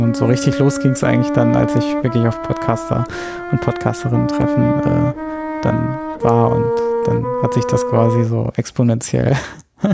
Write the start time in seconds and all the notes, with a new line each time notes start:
0.00 C#4
1.00 D4
2.05 E4
3.09 F4
4.11 D4
5.14 D#4
6.20 A#3
7.20 B3